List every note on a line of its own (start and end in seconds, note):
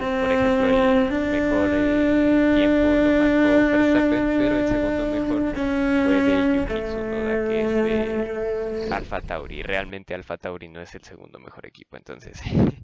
0.00 1.10 C4
1.10 5.54 D4
5.55 6.66 C#4
6.68 8.90 A3